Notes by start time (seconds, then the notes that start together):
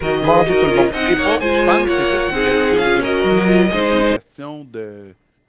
0.00 D#3 F#4 A#4 D#5
0.23 G#4 B4
0.46 D#4 F#4 A#4
0.68 C#4 F4
0.92 C4 D#4 D#5 F#5
1.17 A#3 C#5
1.39 G#3 F4 C5 G#5
1.86 A#3 C#5 F#5
2.30 C4 D#4 G#4
2.77 C#4 F4 F5
3.01 F#4 A#4 D#5
3.24 F#3
3.46 F4
3.71 G#3 D#4 C5